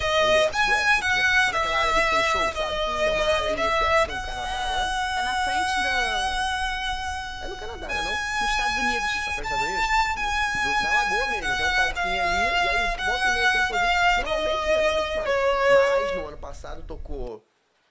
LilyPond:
\new Staff \with { instrumentName = "violin" } { \time 4/4 \tempo 4 = 118 dis''4 gis''4 fis''4 e''4~ | e''4 dis''2 e''4 | fis''1~ | fis''2.~ fis''8 gis''8~ |
gis''2~ gis''8 a''4. | gis''2~ gis''8 fis''4 f''8~ | f''4. fis''4. f''4 | dis''2 cis''2 | }